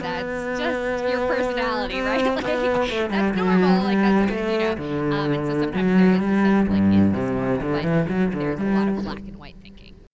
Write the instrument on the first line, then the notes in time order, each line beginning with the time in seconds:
cello
0.00 B3
1.91 C4
2.41 B3
2.89 A3
3.10 G3
3.34 F#3
3.80 G3
4.29 A3
4.77 D3
5.73 F#3
6.19 G3
6.68 G2
7.13 C3
7.61 D3
7.83 E3
8.08 F#3
8.33 D3
8.57 G3